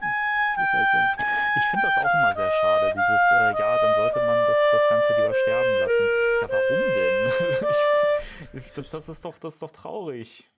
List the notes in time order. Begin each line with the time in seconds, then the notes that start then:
0.00 G#5
0.56 G5
1.16 G#5
1.75 G5
2.03 F5
2.34 D#5
2.96 F5
3.53 D#5
4.12 D5
5.29 C5
5.86 A#4
6.48 C5
7.61 D5